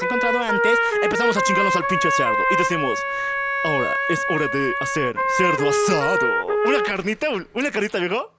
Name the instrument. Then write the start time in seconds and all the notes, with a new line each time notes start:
trumpet
0.00 B4
0.47 A#4
0.91 G#4
1.12 A#4
1.36 C5
1.80 C#5
2.25 C5
2.69 C#5
5.16 C5
5.58 G#4
6.00 A#4
6.48 G#4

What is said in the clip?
encontrado antes, empezamos a chingarnos al pinche cerdo y decimos, ahora es hora de hacer cerdo asado. ¿Una carnita? ¿Una carnita, viejo?